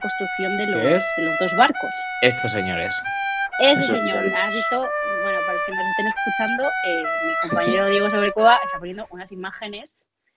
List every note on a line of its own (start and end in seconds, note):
0.00 0.83 F#5
0.83 1.72 E5
1.73 3.04 F#5
3.04 3.48 G5
3.51 3.92 F#5
3.92 4.81 E5
4.82 5.71 D5
5.71 6.15 A5
6.15 6.60 G5
6.62 7.03 F#5
7.03 7.47 E5
7.48 8.37 D5
8.38 8.82 C#5